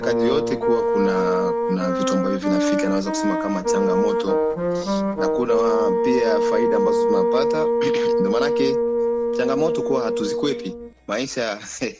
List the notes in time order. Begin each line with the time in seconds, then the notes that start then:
0.00 A#2
0.60 A#3
1.78 C4
2.42 D4
3.04 D#4
3.63 A#3
4.25 D#3
4.55 F3
4.85 G3
5.15 D#3
5.45 A#3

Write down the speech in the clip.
kazi yote kuwa kuna kuna vitu ambavyo vinafika naweza kusema kama changamoto na kuna pia faida ambazo tunapata. Ndio maanake changamoto kuwa hatuzikwepi maisha